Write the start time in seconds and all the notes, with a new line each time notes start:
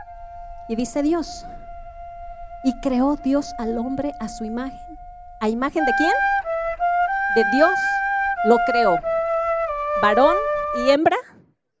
0.00 F5
5.77 G5
6.43 E5
6.78 F5
7.07 G5
8.35 F5
9.02 E5
9.67 D5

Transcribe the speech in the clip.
Y dice Dios, y creó Dios al hombre a su imagen. ¿A imagen de quién? De Dios lo creó. Varón y hembra